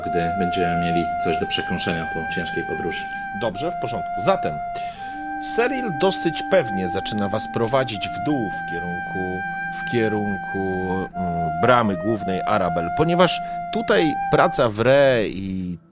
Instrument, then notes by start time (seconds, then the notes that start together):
flute
0.00 F5
1.40 G5
3.52 F5
4.93 G5
7.93 F5
8.27 G5
11.12 F5
11.82 D#5
12.18 F5
13.93 G5